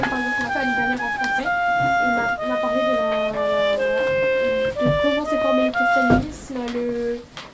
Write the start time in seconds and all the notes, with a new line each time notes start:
0.00 G#5
0.47 G5
0.97 G#5
1.17 G5
1.43 F5
2.37 D#5
3.33 D5
3.77 C5
4.75 D5
5.23 D#5
5.73 F5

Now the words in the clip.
Par exemple on a fait l'année dernière en français. On a, parlé de la, de comment s'est formé le christianisme le,